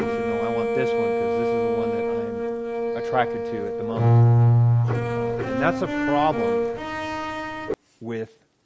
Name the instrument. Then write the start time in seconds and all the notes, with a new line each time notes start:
double bass
0.00 A#3
3.97 A#2
4.93 A#3
5.42 C4
5.86 D4
6.31 A#3
6.76 D#4